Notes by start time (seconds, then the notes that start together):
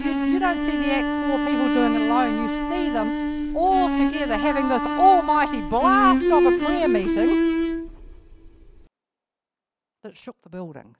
0.00 C#4
0.40 D4
3.71 C#4
4.11 D4
5.80 C4
6.21 F4
6.58 D4
6.82 F4
7.04 E4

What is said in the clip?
You, you don't see the Acts 4 people doing it alone. You see them all together having this almighty blast of a prayer meeting that shook the building.